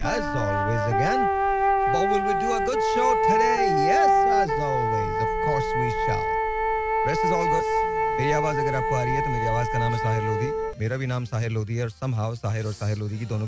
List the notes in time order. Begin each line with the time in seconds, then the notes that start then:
0.03 D4
0.90 G4
2.71 A4
3.56 G4
4.47 A4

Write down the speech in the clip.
As always, again. But will we do a good show today? Yes, as always. Of course we shall. Rest is all good. मेरी आवाज़ अगर आपको आ रही है तो मेरी आवाज़ का नाम है साहिर लोधी मेरा भी नाम साहिर लोधी है और सम हाउ साहिर और साहिर लोधी की दोनों